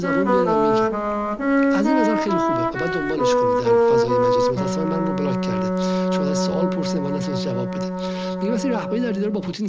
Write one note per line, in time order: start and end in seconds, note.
0.02 0.25 C#4
0.25 0.45 B3
0.45 0.90 A3
0.91 1.36 G#3
1.38 1.83 C#4
1.83 2.27 D#4
2.27 2.73 E4
2.73 3.17 F#4
3.17 3.62 B3
3.64 4.06 A#3
4.06 4.52 B3
4.55 9.53 F#3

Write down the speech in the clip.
زبون میاره و میگه. از این نظر خیلی خوبه و بعد دنبالش کنی در فضای مجازی. متاسفانه من رو بلاک کرده. چون از سوال پرسیدم من نتونست جواب بده. میگه واسه رهبری در دیدار با پوتین